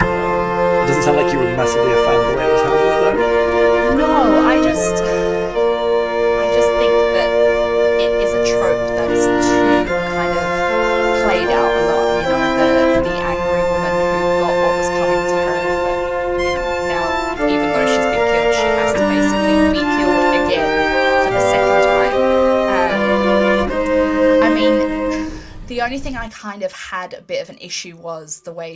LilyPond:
<<
  \new Staff \with { instrumentName = "violin" } { \time 4/4 \tempo 4 = 76 c''2 d''4 dis''4 | d''4 dis''2 d''4~ | d''2.~ d''8 ais'8~ | ais'8 f''2 g''4.~ |
g''8 a''2.~ a''8~ | a''8. c'''16 a''4 f''2 | ais''4 a''4 g''4 f''4 | dis''4 d''4 c''2 | }
  \new Staff \with { instrumentName = "horn" } { \time 4/4 a'2 ais'2~ | ais'2 a'4 ais'4~ | ais'2.~ ais'8 f'8~ | f'8 c''2 d''4 c''8~ |
c''1~ | c''2 d''2~ | d''4. c''8 ais'8 c''8 d''4 | c''4 b'4 c''2 | }
  \new Staff \with { instrumentName = "cello" } { \time 4/4 f'2. g'4 | f'4 dis'4 f'2~ | f'2.~ f'8 d'8~ | d'8 f'2. e'8~ |
e'8 f'2.~ f'8~ | f'2 a'4 ais'4 | d'8 dis'8 f'4 g'2~ | g'4 f'4 dis'2 | }
  \new Staff \with { instrumentName = "bassoon" } { \time 4/4 f2 ais4 dis4 | ais4 c'4 f4 ais4~ | ais2~ ais8 ais,4.~ | ais,8 f4 a4 ais4 c'8~ |
c'8 f2.~ f8 | f'4. e'8 d'8 c'8 ais8 a8 | g4 d'4 dis'4 b4 | c'4 g4 gis2 | }
>>